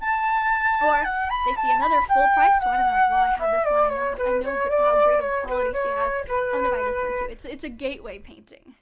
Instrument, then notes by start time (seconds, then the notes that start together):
flute
0.00 A5
1.04 F#5
1.29 B5
1.56 A5
1.80 B5
2.08 G5
2.59 F#5
3.39 E5
3.65 D5
3.89 C#5
4.17 B4
4.44 C#5
4.70 D5
5.20 C#5
5.49 B4
5.73 C#5
6.27 B4